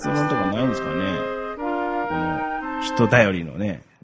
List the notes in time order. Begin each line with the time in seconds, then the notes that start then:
0.00 B3 D4 D5 G5
0.53 C4 G4 C5 D#5
1.06 G#4
1.56 D4 F4 A#4 F5
2.07 D#4 G5
2.60 C4 C5 A5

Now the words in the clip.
質問とかないんですかね。この人頼りのね